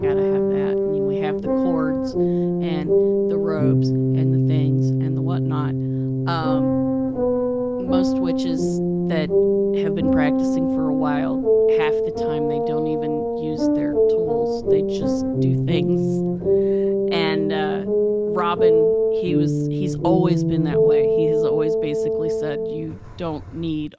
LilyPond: \new Staff \with { instrumentName = "tuba" } { \time 4/4 \tempo 4 = 84 g2 c'4 f4 | g4 c2.~ | c4 c'4 b4 c'4 | f4 g4 c'2 |
a4 ais2 d'8 a8 | ais8 g8 c'8 c8 f4 g4~ | g4 gis4 a4 d4 | e4 a2. | }